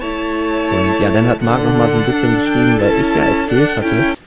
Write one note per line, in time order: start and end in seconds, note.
0.00 1.39 A3
0.00 1.40 E4
0.00 1.38 C#5
0.00 1.38 A5
1.40 2.09 D3
1.40 2.79 D4
1.40 4.15 A4
1.40 2.44 F#5
2.11 2.80 D4
2.44 2.78 G5
2.78 3.48 C#4
2.78 3.46 E4
2.78 3.47 A5
3.46 3.81 D4
3.46 3.82 D4
3.46 3.80 F#5
3.80 4.15 C#4
3.80 4.15 E4
3.80 4.15 G5